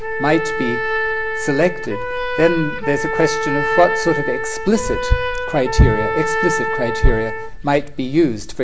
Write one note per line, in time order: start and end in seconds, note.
0.00 1.87 A4
1.90 2.81 B4
2.81 4.69 A4
4.73 5.64 B4
5.64 7.52 A4